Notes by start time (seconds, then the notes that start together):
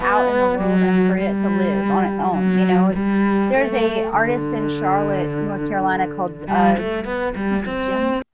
0.00 B3
0.58 F#3
1.18 G3
2.32 F#3
2.95 G3
3.54 A3
4.13 D3
6.47 G3
6.78 A3
7.04 B3
7.35 G3
7.65 C4